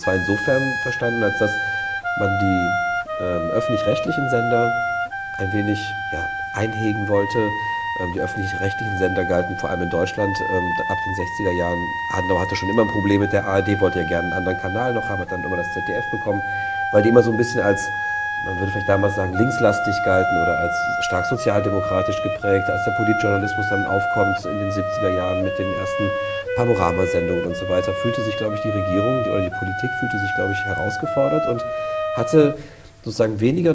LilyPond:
\new Staff \with { instrumentName = "clarinet" } { \time 4/4 \tempo 4 = 59 gis''4 g''4 f''4 dis''4 | f''4 g''2 ais''4 | g''2 a''4 ais''4~ | ais''4 g''2 gis''4 |
g''4 gis''2 f''4~ | f''4 dis''4 f''4 fis''8 f''8 | dis''4 cis''4 b'4 cis''4 | dis''4 fis''4. e''8 dis''4 | }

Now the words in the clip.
zwar insofern verstanden, als dass man die ähm, öffentlich-rechtlichen Sender ein wenig ja, einhegen wollte. Ähm, die öffentlich-rechtlichen Sender galten vor allem in Deutschland ähm, ab den 60er Jahren. Adenauer hatte schon immer ein Problem mit der ARD, wollte ja gerne einen anderen Kanal noch haben, hat dann immer das ZDF bekommen, weil die immer so ein bisschen als man würde vielleicht damals sagen, linkslastig galten oder als stark sozialdemokratisch geprägt, als der Politjournalismus dann aufkommt in den 70er Jahren mit den ersten Panoramasendungen und so weiter, fühlte sich, glaube ich, die Regierung die, oder die Politik fühlte sich, glaube ich, herausgefordert und hatte sozusagen weniger,